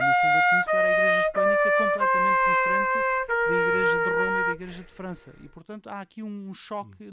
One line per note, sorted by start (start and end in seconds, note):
0.00 0.65 F5
0.67 1.32 D#5
1.35 2.00 D5
2.00 3.28 C5
3.28 4.59 A#4